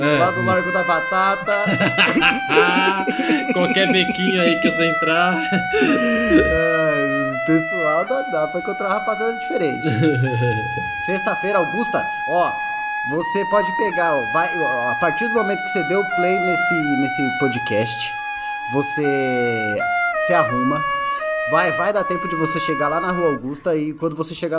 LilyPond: \new Staff \with { instrumentName = "trumpet" } { \time 4/4 \tempo 4 = 82 c''2 e''4 g''4 | fis''2 e''4 fis''4 | dis''2 e''4 fis''4~ | fis''2 gis''2~ |
gis''2 ais''4 gis''4~ | gis''4 fis''4 f''4 fis''4 | gis''2 fis''4 f''8 dis''8 | cis''4 dis''4 cis''2 | }